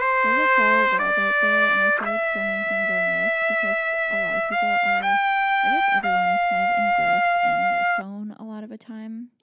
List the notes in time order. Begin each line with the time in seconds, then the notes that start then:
0.00 C5
0.98 D5
2.05 E5
4.51 F5
5.02 G5
6.03 F5